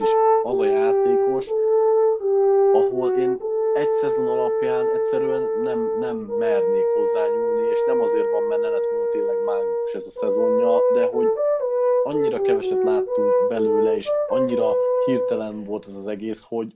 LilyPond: \new Staff \with { instrumentName = "horn" } { \time 4/4 \tempo 4 = 124 a'4 g'2 a'4~ | a'8 g'4. fis'4 a'4~ | a'1~ | a'4 ais'2.~ |
ais'1~ | ais'4 b'2 a'8 d''8 | b'4 a'8 g'8 fis'4 b'4 | a'4 d''8 c''8 b'2 | }